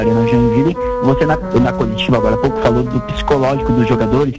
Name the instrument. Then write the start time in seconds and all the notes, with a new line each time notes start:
bassoon
0.00 A#3
0.73 B3
1.40 F#3
2.14 B3
2.47 A3
2.84 G#3
3.53 A3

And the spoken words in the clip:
à Arena Joinville. Você na, na coletiva agora há pouco falou do psicológico dos jogadores,